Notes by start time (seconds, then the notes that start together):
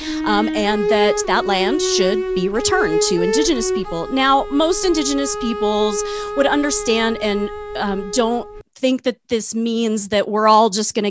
0.00 D#4
0.64 G#4
1.23 F#4
2.55 G#4
3.16 A4
3.51 F#4
3.84 G#4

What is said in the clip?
um, and that that land should be returned to Indigenous people. Now, most Indigenous peoples would understand and um, don't think that this means that we're all just going to